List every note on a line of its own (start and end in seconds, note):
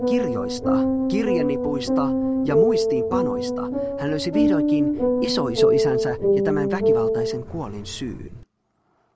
0.00 0.62 B3
0.64 1.24 C4
1.24 1.86 B3
1.86 2.48 C4
2.51 3.10 A3
3.10 3.72 B3
3.72 4.33 C#4
4.33 4.94 D4
4.99 5.55 B3
5.55 6.17 A3
6.21 6.80 G3
6.80 7.42 A3